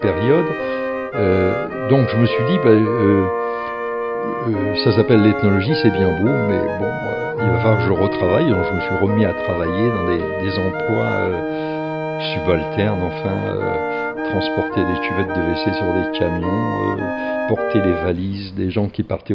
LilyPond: <<
  \new Staff \with { instrumentName = "trumpet" } { \time 4/4 \tempo 4 = 106 dis''2 f''4 dis''4~ | dis''4 d''2. | dis''4 f''4 g''4 f''8 fis''16 gis''16 | fis''4 f''4 dis''4 f''4 |
dis''4 d''4 dis''4 f''4 | g''1 | f''4 g''4 gis''4 g''4~ | g''8 gis''8 ais''4 gis''4 g''4 | }
  \new Staff \with { instrumentName = "horn" } { \time 4/4 ais'4 c''4 d''4 c''4~ | c''4 ais'2. | gis'2 ais'4 b'4 | ais'4. gis'8 fis'4 b'8 ais'8~ |
ais'8 gis'8 ais'2.~ | ais'1~ | ais'1~ | ais'2 dis''4 d''4 | }
  \new Staff \with { instrumentName = "trombone" } { \time 4/4 g'2 gis'4 g'4 | f'1 | dis'4 cis'4 ais4 dis'4~ | dis'4 d'4 dis'4. d'8 |
dis'4 f'4 dis'4. d'8 | dis'1 | d'4 dis'4 f'4 dis'4~ | dis'4 f'4 dis'4 g'4 | }
  \new Staff \with { instrumentName = "tuba" } { \time 4/4 dis'4 c'4 b4 c'8 ais8 | a4 ais2. | c'4 cis'4 dis8 g8 gis4 | ais4 ais,4 dis4 gis8 ais8 |
b4 ais8 gis8 g8 dis8 ais4 | dis1 | ais4 dis'4 d'4 dis'4~ | dis'4 d'4 c'4 ais4 | }
>>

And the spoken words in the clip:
période. Euh, donc je me suis dit, ben, ça s'appelle l'ethnologie, c'est bien beau, mais bon, il va falloir que je retravaille. Donc je me suis remis à travailler dans des, emplois subalternes, enfin, transporter des cuvettes de WC sur des camions, porter les valises des gens qui partaient